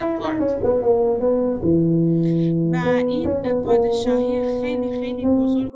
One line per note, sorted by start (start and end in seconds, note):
0.00 0.20 E4
0.23 0.39 D#4
0.39 0.59 C#4
0.63 0.82 B3
0.82 1.20 A#3
1.20 1.60 B3
1.62 2.82 E3
2.82 3.23 B3
3.24 3.43 C#4
3.43 3.63 B3
3.67 4.04 A#3
4.04 5.22 B3
5.22 5.63 C4